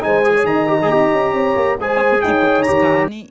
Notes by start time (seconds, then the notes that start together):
0.00 G#3 D#4 C5 G#5
0.23 G#4
0.34 C#5
0.44 D#3 D#5 A#5
0.67 G4
0.81 G#4
0.90 D#4 G4
1.12 C#4
1.32 C4 C#5
1.55 A#3
1.79 G#3 G#4 C5 G#5
2.21 D#4 C#5 G5
2.62 D#3 G4 A#5